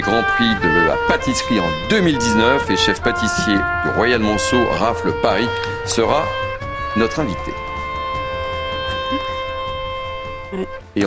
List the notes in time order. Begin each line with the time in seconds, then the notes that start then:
0.01 G4
0.60 A4
0.91 A#4
1.18 C5
2.12 A#4
2.66 A4
3.01 F4
4.20 C5
4.82 A#4
6.02 C5
6.58 C#5
7.20 C5